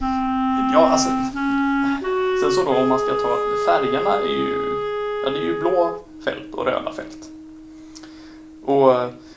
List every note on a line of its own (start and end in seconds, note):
0.00 1.32 C4
1.32 1.99 C#4
2.00 2.67 F#4
2.68 6.01 G#4
6.01 9.33 D#4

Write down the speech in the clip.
eh, Ja, alltså... Sen så då om man ska ta färgerna är ju... Ja, det är ju blå fält och röda fält. Och